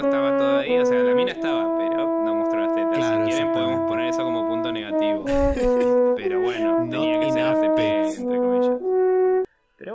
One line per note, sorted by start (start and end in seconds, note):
0.00 0.65 C#4
0.66 1.32 B3
1.32 4.87 E4
4.87 5.20 D#4
5.22 5.54 C#4
5.54 6.19 B3
6.20 6.53 F#4
6.53 6.86 E4
6.86 8.16 D#4
8.17 8.80 B3
8.80 9.45 F#4